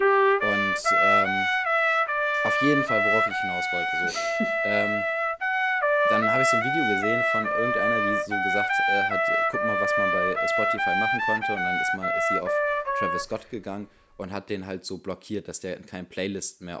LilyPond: \new Staff \with { instrumentName = "trumpet" } { \time 4/4 \tempo 4 = 145 g'4 d''4 e''4 fis''4 | e''4 d''2 e''4 | fis''2 e''2~ | e''4 fis''4 d''4 e''4 |
fis''4 e''4 d''2 | fis''4 g''4 e''4 d''4~ | d''4 e''4 g''4 a''8 g''8 | fis''4 e''4 d''4 cis''4 | }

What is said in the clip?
Und ähm, auf jeden Fall, worauf ich hinaus wollte, so. ähm, dann habe ich so ein Video gesehen von irgendeiner, die so gesagt äh, hat, guck mal, was man bei Spotify machen konnte. Und dann ist, man, ist sie auf Travis Scott gegangen und hat den halt so blockiert, dass der in keinen Playlist mehr